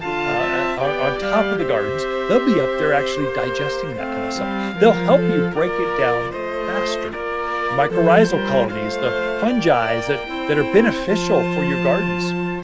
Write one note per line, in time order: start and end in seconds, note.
0.00 0.40 D3
0.00 0.79 F4
0.00 0.39 F5
0.00 0.79 A5
0.39 0.78 C4
0.39 0.79 E5
0.78 1.18 B3
0.78 3.95 G4
0.78 1.58 D5
0.78 1.18 G5
1.20 1.60 G3
1.20 1.58 F5
1.58 3.16 C4
1.58 4.74 C5
1.58 3.15 E5
3.15 3.95 A#3
3.15 3.94 C5
3.95 4.35 A3
3.95 4.73 C4
3.95 5.55 F5
4.37 4.73 G3
4.73 5.52 F3
4.73 10.26 F4
4.73 5.14 A#4
5.16 5.51 A4
5.51 6.32 A#3
5.51 6.30 A#4
5.51 6.32 D5
6.30 7.12 A3
6.30 7.09 C5
6.30 7.11 D#5
7.11 7.90 A#3
7.11 7.89 A#4
7.11 7.91 D5
7.89 8.28 F3
7.89 8.29 A4
7.89 8.68 C5
8.28 8.68 G3
8.28 8.69 A#4
8.68 9.50 A3
8.68 9.46 C5
8.68 9.47 F5
9.46 10.28 A#3
9.46 10.25 D5
9.46 11.05 G5
10.26 11.07 C4
10.26 11.05 E4
10.26 12.63 C5
11.05 12.63 F3
11.05 12.62 F4
11.05 12.63 A5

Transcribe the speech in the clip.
uh, on, on, top of the gardens. They'll be up there actually digesting that kind of stuff. They'll help you break it down faster. The mycorrhizal colonies, the fungi that, that are beneficial for your gardens,